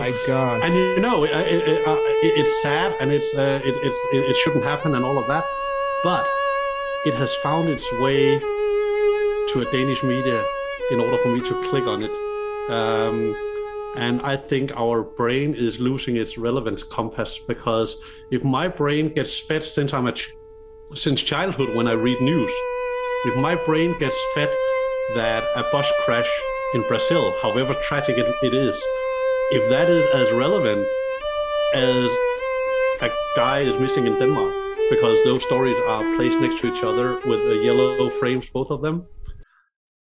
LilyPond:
\new Staff \with { instrumentName = "violin" } { \time 4/4 \tempo 4 = 50 b'4 a'2 b'4 | cis''2~ cis''8 b'16 a'16 gis'4 | cis''4 b'8 fis'8 gis'2 | a'1~ |
a'2 b'2 | c''4 d''4 c''4 d''4 | c''2 d''8 b'8 c''8 d''8 | g'4 a'8 b'8 e'8 fis'8 gis'4 | }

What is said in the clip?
my god! And you know, it, it, it, uh, it's sad, and it's uh, it, it's it shouldn't happen, and all of that. But it has found its way to a Danish media in order for me to click on it. Um, and I think our brain is losing its relevance compass because if my brain gets fed since I'm a ch- since childhood when I read news, if my brain gets fed that a bus crash in Brazil, however tragic it, it is, if that is as relevant as a guy is missing in Denmark, because those stories are placed next to each other with the yellow frames, both of them,